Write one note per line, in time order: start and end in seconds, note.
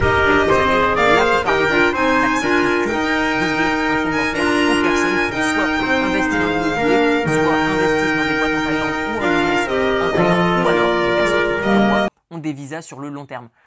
0.00 0.24 D#4
0.00 0.70 G4
0.00 0.46 A#4
0.00 0.96 D#5
0.24 0.48 D4
0.49 0.96 C4
0.49 0.95 C5
0.70 1.42 G#4
0.95 1.44 A#3
0.95 1.19 D5
0.95 1.44 F5
1.19 1.43 C5
1.44 1.68 D#4
1.44 1.69 G4
1.44 1.92 A#4
1.44 1.94 G5
1.68 1.93 D4
1.68 1.94 F4
1.92 2.41 C4
1.92 2.42 D#4
1.92 2.40 C5
1.92 2.86 G#5
2.41 2.90 D4
2.41 2.90 F4
2.41 5.81 A#4
2.86 4.35 D#4
2.86 4.33 D#4
2.86 4.07 G5
4.11 4.35 G#5
4.33 5.30 D4
4.33 5.31 F4
4.33 4.83 A#5
4.83 5.31 G#5
5.31 6.76 D#4
5.31 5.79 D#4
5.31 6.28 G5
5.81 6.30 C4
5.81 6.76 C5
6.31 6.77 G#3
6.31 7.26 F5
6.76 7.26 A#3
6.76 7.23 D4
6.76 10.15 A#4
7.23 8.71 D#3
7.23 9.16 D#4
7.23 9.20 G5
8.71 9.19 D#4
9.19 9.64 D4
9.19 9.67 F4
9.19 9.68 F5
9.64 10.13 C4
9.64 10.15 G4
9.64 10.64 D#5
10.15 10.64 F3
10.15 11.60 F4
10.15 10.64 A4
10.64 11.23 A#3
10.64 12.08 A#4
10.64 11.60 D5
11.23 11.59 G#3
11.61 12.08 G3
11.61 12.08 A#3
11.61 12.08 D#5